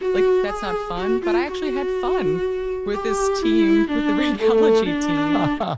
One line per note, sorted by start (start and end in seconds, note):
0.01 0.48 F#4
0.48 0.96 G#4
0.97 1.22 F#4
1.22 1.47 F4
1.47 2.93 F#4
2.93 3.42 G4
3.42 3.88 E4
3.88 4.37 D4
4.39 4.85 A3
4.85 5.59 D4